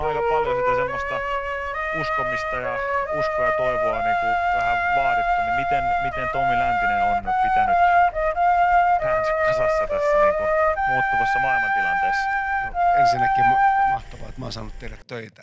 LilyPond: \new Staff \with { instrumentName = "flute" } { \time 4/4 \tempo 4 = 137 ais'4 b'4 cis''2 | dis''2 cis''4 dis''4~ | dis''4 f''2.~ | f''2 dis''8 f''4.~ |
f''8 fis''4 f''4 dis''8 f''4~ | f''8 dis''2 d''4 dis''8~ | dis''8 g''2.~ g''8~ | g''4 f''4 g''2 | }